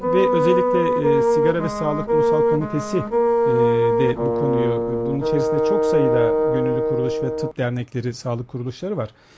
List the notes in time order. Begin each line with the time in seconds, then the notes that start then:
0.00 B3
1.02 A#3
1.58 G#3
2.06 A#3
2.59 G#3
3.10 A#3
4.15 A#2
5.19 D#3